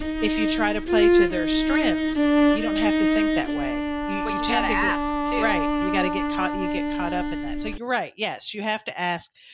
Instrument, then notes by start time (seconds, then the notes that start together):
viola
0.00 D#4
0.87 F4
1.30 D#4
2.15 D4
2.57 D#4
3.46 D4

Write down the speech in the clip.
if you try to play to their strengths, you don't have to think that way you, you, you got to ask too right you got to get caught you get caught up in that so you're right yes you have to ask